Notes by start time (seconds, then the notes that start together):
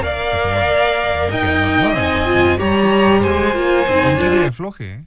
0.00 A#3 A#4 D5 F5
1.30 D#4 D#5 G5
1.93 C4 D#4 G#5
2.25 F4
2.57 G3 G4 C#5 A#5
3.19 G#3 C5 G#5
3.53 A#3 F4
3.86 C4 D#4
4.15 D4 F4